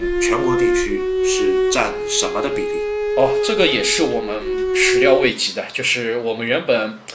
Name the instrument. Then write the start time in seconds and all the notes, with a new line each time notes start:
viola
0.00 F4
0.87 F#4
1.76 G#4
4.42 F#4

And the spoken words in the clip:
全国地区是占什么的比例？哦，这个也是我们始料未及的，就是我们原本